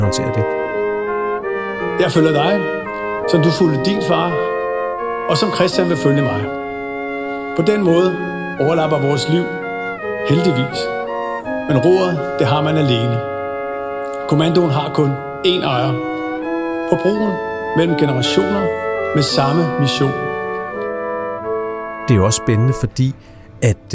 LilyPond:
<<
  \new Staff \with { instrumentName = "trumpet" } { \time 4/4 \tempo 4 = 84 c''2 d''4 dis''4 | c''8 d''8 dis''2 cis''4 | dis''4 f''2 gis''4 | fis''4. f''8 dis''8 f''8 fis''8 ais''8 |
gis''4 f''2.~ | f''2 fis''4 gis''4 | a''4 fis''4 e''4 d''4~ | d''2 cis''2 | }
  \new Staff \with { instrumentName = "horn" } { \time 4/4 g'4 gis'4 ais'4 dis'4 | gis'4 g'4 c''4 ais'4 | gis'1 | ais'2 b'4 cis''4 |
dis''4 cis''2.~ | cis''2 b'2 | a'4. d''8 cis''4 b'4 | a'4 b'4 a'2 | }
  \new Staff \with { instrumentName = "trombone" } { \time 4/4 dis'4. f'8 g'8 gis'8 ais'4 | dis'2 f'2 | dis'4 cis'2.~ | cis'2 gis'4 fis'8 f'8 |
dis'4 gis'2.~ | gis'2 fis'4 e'4~ | e'4 d'8 a'4 g'8 fis'4~ | fis'4 e'2. | }
  \new Staff \with { instrumentName = "tuba" } { \time 4/4 c'8 ais8 gis4 g8 f8 g4 | gis8 ais8 c'8 ais8 a4 ais4 | c'4 cis'2 f4 | fis2 gis4 ais4 |
c'4 cis'2.~ | cis'2 dis'4 e'4 | cis'4 d'4 a4 b4 | fis4 gis4 a2 | }
>>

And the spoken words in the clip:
håndterer det. Jeg følger dig, som du fulgte din far, og som Christian vil følge mig. På den måde overlapper vores liv, heldigvis. Men roret, det har man alene. Kommandoen har kun én ejer. På broen mellem generationer med samme mission. Det er jo også spændende, fordi at,